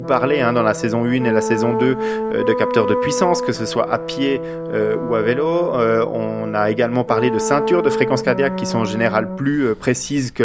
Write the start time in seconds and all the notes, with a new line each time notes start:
0.00 E3
1.18 A3
2.35 B3
3.52 E3
7.06 A3
8.24 F#3